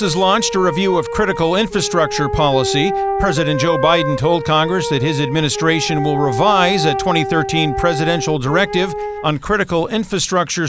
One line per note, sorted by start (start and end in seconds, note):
0.00 1.69 A#4
1.70 2.50 G#4
2.50 3.34 G4
3.35 4.19 C5
4.21 5.48 A#4
5.50 5.88 G#4
5.88 8.41 G4
8.44 9.29 G#4